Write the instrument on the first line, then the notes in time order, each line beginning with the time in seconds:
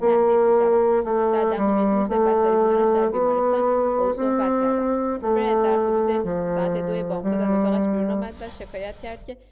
bassoon
0.00 A#3
1.04 A3
1.56 G3
2.08 A3
3.11 B3
4.16 C4
5.21 A3
6.24 F3
7.22 G3